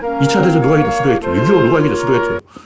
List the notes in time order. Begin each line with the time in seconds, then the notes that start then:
0.00 A#3 C#4 A#4 F5
0.33 C4
0.61 A#3 C#5
1.20 A3 F4 C5
1.80 A#3 A#4 C#5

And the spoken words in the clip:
2차 대전 누가 이겼다? 수비가 이겼죠. 6.25 누가 이겼다? 수비가 이겼죠.